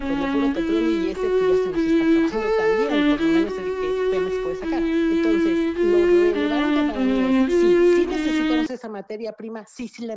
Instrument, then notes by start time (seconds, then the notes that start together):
viola
0.00 C#4
0.55 E4
1.15 F#4
1.74 E4
2.31 A4
2.88 D4
3.18 E4
3.46 F#4
4.63 E4
5.75 F4
6.34 D4
6.94 C4
7.47 F4
8.11 D#4